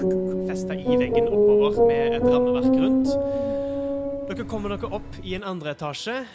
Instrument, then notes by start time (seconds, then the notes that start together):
tuba
0.00 F#3
0.85 B3
1.12 A#3
1.30 G#3
1.76 A#3
2.20 B3
2.62 C4
3.05 C#4